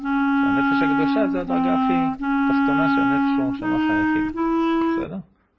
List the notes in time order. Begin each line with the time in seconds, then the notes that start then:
0.00 C#4
1.44 C4
2.19 C#4
3.59 D#4
4.33 E4